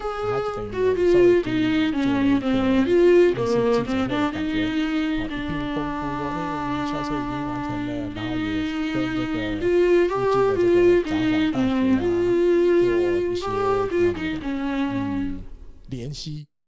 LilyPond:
\new Staff \with { instrumentName = "viola" } { \time 4/4 \tempo 4 = 125 gis'4. fis'8 f'4 dis'4 | cis'4 c'4 f'4 ais4 | c'8 d'8 dis'2 d'4~ | d'1~ |
d'4 dis'2. | f'4 g'4 f'4 dis'4 | c'4 f'2. | g'4 f'8 dis'8 cis'2 | }